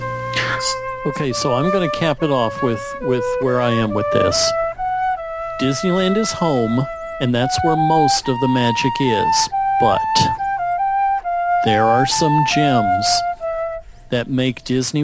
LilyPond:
\new Staff \with { instrumentName = "flute" } { \time 4/4 \tempo 4 = 139 c''2. d''4~ | d''4 cis''2 b'4 | cis''4 d''4 e''4 fis''4 | e''1~ |
e''4 fis''4 g''4 ais''4~ | ais''4 a''4 g''4 a''4 | g''8 f''8 g''4 f''4 g''4 | a''4 f''2 e''4 | }